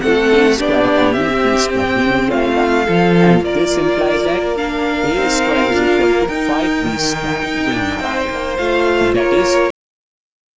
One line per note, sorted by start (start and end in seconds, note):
0.00 0.59 A3
0.00 0.57 C4
0.00 0.56 A4
0.00 0.57 F#5
0.56 1.16 B3
0.56 1.15 D4
0.56 2.27 G4
0.56 1.12 D5
1.12 2.87 C4
1.12 2.30 C4
1.12 1.69 E5
1.74 2.30 G5
2.28 2.88 A3
2.28 2.84 F4
2.28 3.44 F5
2.84 3.40 F3
2.84 4.56 F4
2.84 3.41 A4
3.40 5.12 A#3
3.40 8.02 A#4
3.40 4.57 D5
4.56 5.13 D4
4.56 6.28 F5
5.16 5.73 C4
5.16 5.70 D#4
5.70 6.01 D4
5.70 6.27 F4
6.01 6.28 A#3
6.28 6.85 D#4
6.28 8.58 D#4
6.28 8.56 G5
6.85 7.42 D#3
7.42 7.71 D#4
7.72 8.00 D4
8.00 8.28 C4
8.00 9.16 C5
8.29 8.58 A#3
8.57 9.15 A3
8.57 9.70 F4
8.57 9.14 F5
9.14 9.70 A#3
9.14 9.70 A#4
9.14 9.70 C#5